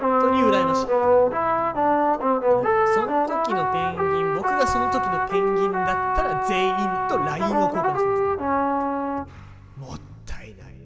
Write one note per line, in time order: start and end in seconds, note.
0.00 0.87 C4
0.87 1.31 B3
1.31 1.75 E4
1.75 2.19 D4
2.21 2.41 C4
2.41 2.63 B3
2.63 3.07 A4
3.07 3.28 D4
3.28 3.50 E4
3.50 3.94 F#4
3.97 4.41 G4
4.43 5.29 F#4
5.29 5.73 G4
5.73 7.38 F#4
7.39 7.50 E4
7.51 7.73 D4
7.73 7.83 E4
7.83 7.94 F#4
7.94 8.38 G4
8.38 9.27 C#4